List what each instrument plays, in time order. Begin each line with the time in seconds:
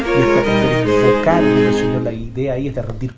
0.00 cello A#3, viola F4, violin A#4 C#5
0.24 cello G#3
0.43 cello G3, viola D#4, violin D#5
0.66 cello D#3
0.84 cello G#3, violin G#4 C5
1.27 cello G#2, viola C4, violin D#4 G#4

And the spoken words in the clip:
Y este aprender a invocar el nombre del Señor, la idea ahí es de rendir